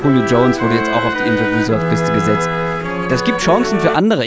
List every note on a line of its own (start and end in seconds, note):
0.00 0.29 C4
0.00 1.12 E4
0.00 0.58 G4
0.00 0.57 E5
0.32 0.60 B3
0.57 1.13 A3
0.57 1.15 C5
0.57 1.70 F#5
1.12 1.70 B3
1.12 1.67 D#4
1.12 1.68 B4
1.67 2.83 E3
1.67 2.80 B3
1.67 3.38 G#4
1.67 2.83 E5
2.81 3.39 F3
2.81 3.10 C#4
2.81 3.68 C#5
3.13 3.41 B3
3.39 3.96 F#3
3.39 3.96 A3
3.39 3.96 F#4
3.71 3.96 D5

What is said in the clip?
Julio Jones wurde jetzt auch auf die Injured Reserve Liste gesetzt. Das gibt Chancen für andere.